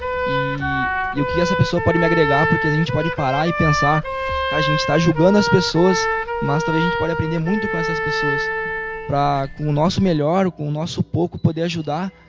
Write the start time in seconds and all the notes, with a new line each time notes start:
0.00 B4
0.59 F#4
1.15 B4
1.75 A4
2.87 B4
3.17 C5
3.44 D5
4.03 C5
5.14 A#4
5.74 A4
6.26 A#4
7.45 A4